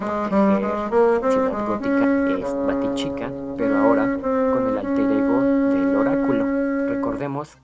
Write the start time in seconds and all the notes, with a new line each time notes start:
0.00 G#3
0.29 G3
0.61 G#3
0.90 A#3
1.21 C4
1.51 G#3
1.79 C#4
2.39 C#3
3.57 C#4
4.22 C4
4.81 C#4